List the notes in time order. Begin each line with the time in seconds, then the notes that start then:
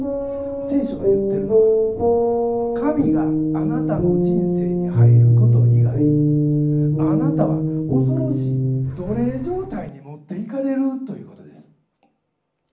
0.00 C#4
1.01 G3
1.48 A3
1.99 A#3
2.99 D#3
3.97 F3
4.94 A#2
5.95 D3
6.93 D#3
7.88 C3